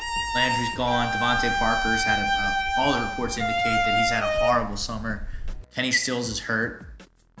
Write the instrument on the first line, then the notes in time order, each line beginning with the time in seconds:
violin
0.00 A#5
0.86 G5
3.39 F5
4.21 D#5